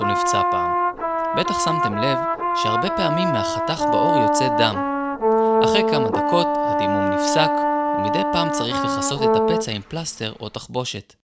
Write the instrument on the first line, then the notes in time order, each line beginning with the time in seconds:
trombone
0.00 F4
1.00 E4
1.44 F4
1.91 E4
2.38 F4
2.85 E4
3.78 D4
4.73 C#4
5.19 A3
6.14 D4
8.68 C#4
9.18 A3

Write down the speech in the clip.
או נפצע פעם. בטח שמתם לב שהרבה פעמים מהחתך בעור יוצא דם. אחרי כמה דקות הדימום נפסק, ומדי פעם צריך לכסות את הפצע עם פלסטר או תחבושת.